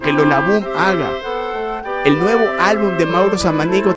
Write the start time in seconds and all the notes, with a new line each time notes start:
0.00 C3 E4 G4 C5
0.59 C4 G4 C5 E5
1.21 B3 A4 F#5
1.52 A3
1.83 B3 G4 D5 G5
2.17 F#5
2.44 C4 E5
2.76 C5
3.03 F#3 A4 D5
3.37 G#3 E4 B4
3.65 A3 A4 C5